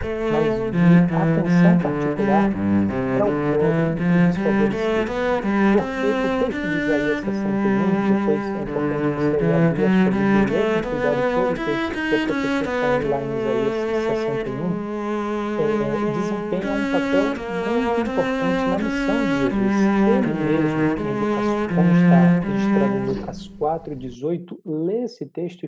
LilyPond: \new Staff \with { instrumentName = "cello" } { \time 4/4 \tempo 4 = 83 a4 f8 e8 f8 d8 g8 g,8 | c8 d8 e8 f8 g8 a8 b8 g8 | c'4 d'4 g2 | d4 e8 fis8 g8 a8 b4 |
e'8 dis'8 cis'8 b8 a2 | gis2. cis'4 | ais4 c'4 cis'4 g4 | dis4 gis4 f4 g4 | }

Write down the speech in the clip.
mas de atenção particular para o pobre e para o desfavorecido porque o texto de Isaías 61, depois é importante você abrir a sua Bíblia e ler com cuidado todo o texto e a profecia que está lá em Isaías 61, é, desempenha um papel muito importante na missão de Jesus. Ele mesmo, em Lucas, como está registrado em Lucas 4, 18, lê esse texto e